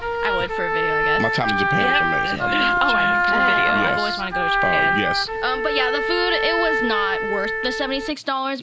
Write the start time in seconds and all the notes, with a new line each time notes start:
0.00 A#4
0.48 A4
1.42 G4
2.39 F4
4.31 G4
5.26 A4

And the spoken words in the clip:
I would for a video, I guess. My time in Japan Yep. was amazing. I loved it. Oh, I bet. video. Oh, Yes. I've always wanted to go to Oh, Japan. yes. Um, but yeah, the food it was not worth the seventy six dollars.